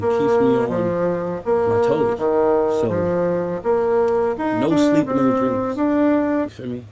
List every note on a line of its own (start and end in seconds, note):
0.01 0.69 A#3
0.69 1.41 F3
1.45 2.17 A#3
2.18 2.88 D#3
2.88 3.61 F3
3.63 4.35 A#3
4.37 4.69 D#4
4.69 5.05 D4
5.05 5.75 C4
5.75 6.47 D4